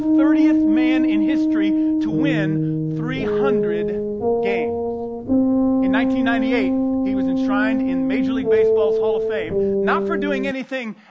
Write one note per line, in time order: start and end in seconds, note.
0.00 2.09 D#4
2.09 3.14 D#3
3.19 4.20 G#3
4.20 5.25 A#3
5.28 8.43 C4
8.43 9.48 A3
9.49 10.51 G3